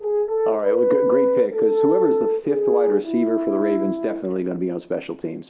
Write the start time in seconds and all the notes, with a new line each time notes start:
0.00 G#4
0.28 A4
0.62 B4
1.51 A4
2.44 G#4
3.03 E4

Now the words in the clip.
All right, well, great pick because whoever is the fifth wide receiver for the Ravens definitely going to be on special teams.